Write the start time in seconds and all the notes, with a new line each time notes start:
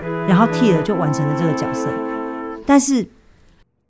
0.00 E3 E4 G#4 B4
0.45 D4
0.87 A3 C4 E4 A4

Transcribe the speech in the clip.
然后剃了就完成了这个角色。但是